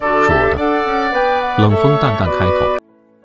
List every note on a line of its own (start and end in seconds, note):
0.00 0.55 D3
0.00 0.27 F#4
0.00 0.56 A4
0.00 0.28 D5
0.27 0.55 G4
0.27 0.56 E5
0.56 0.84 D4
0.56 1.11 A4
0.56 1.68 D5
0.56 1.14 F#5
0.85 1.12 C#4
1.11 1.68 B3
1.11 1.67 B4
1.11 1.41 G5
1.41 1.69 F#5
1.67 2.23 A3
1.67 2.23 A4
1.67 2.23 C#5
1.67 2.25 E5
2.23 2.79 B3
2.23 2.79 F#4
2.23 2.79 B4
2.23 2.79 D5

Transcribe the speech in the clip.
是我的。冷风淡淡开口